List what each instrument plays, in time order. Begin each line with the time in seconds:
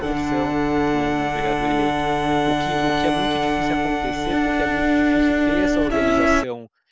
0.00 cello D3, viola D4, violin A4 F#5
4.30 cello D4
5.89 cello C#4, viola E4, violin E5